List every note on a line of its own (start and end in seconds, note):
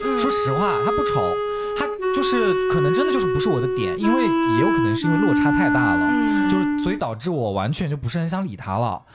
0.00 1.99 G#4
1.99 3.99 F#4
4.00 5.00 E4
5.00 7.00 D4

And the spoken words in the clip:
说实话，他不丑，他。就是可能真的就是不是我的点，因为也有可能是因为落差太大了，嗯，就是所以导致我完全就不是很想理他了。